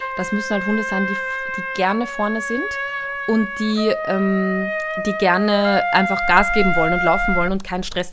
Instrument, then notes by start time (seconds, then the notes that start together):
trumpet
0.00 C5
1.87 C#5
3.76 D#5
5.63 F5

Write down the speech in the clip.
das müssen halt Hunde sein, die, die gerne vorne sind und die, ähm, die gerne einfach Gas geben wollen und laufen wollen und keinen Stress